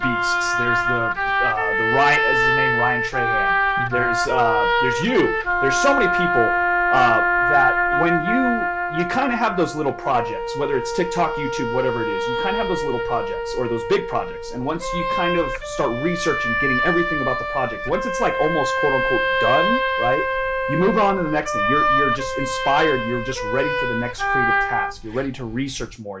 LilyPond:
\new Staff \with { instrumentName = "oboe" } { \time 4/4 \tempo 4 = 77 f'4. g'8 a'2 | g'4 f'8 ais'4 a'8 f'4~ | f'1~ | f'4 ais'2.~ |
ais'2. c''4 | d''2. c''4~ | c''2.~ c''8 d''8~ | d''8 c''4. b'4 g'4 | }